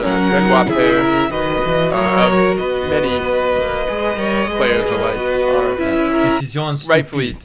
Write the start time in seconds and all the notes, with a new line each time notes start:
0.00 F#3 C#4 A#4 F#5
0.35 D#4
0.66 C#3 E4 G#4 E5
0.97 A#4
1.30 D#3 F#4 B4 D#5
1.64 E3
1.91 F#3 A#4 C#5
2.56 B3 B4 D#5
3.55 A#3
3.88 G#3 G#4
4.15 G3 A#4 C#5
4.47 G#3 G#4 B4
4.84 A#3
5.13 B3 F#4
5.77 C#4 E4 E5
6.11 A#4